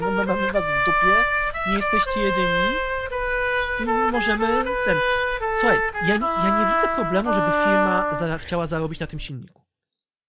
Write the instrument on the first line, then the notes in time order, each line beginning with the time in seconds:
oboe
0.00 A#4
0.26 C5
0.54 D5
1.53 E5
1.80 D5
2.05 C5
3.10 B4
3.86 A4
4.13 G#4
4.38 A4
4.65 B4
5.40 A4
5.93 G#4
6.20 E4
7.24 D4